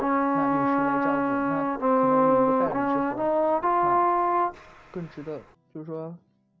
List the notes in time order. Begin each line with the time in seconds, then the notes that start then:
0.00 C#4
1.79 C4
2.71 C#4
3.17 D#4
3.62 F4